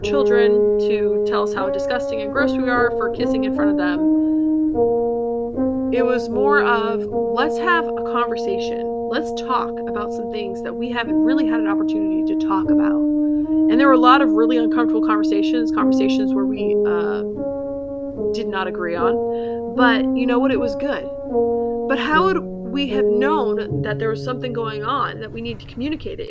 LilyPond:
\new Staff \with { instrumentName = "tuba" } { \time 4/4 \tempo 4 = 76 gis2 cis'4 c'8 ais8 | c'8 d'8 dis'4 ais4 c'8 ais8 | gis4 ais2.~ | ais2 dis'2 |
d'4 dis'2. | c'4 gis4 cis'4 gis4 | ais4 c'4 cis'4 ais4 | fis4 gis4 cis2 | }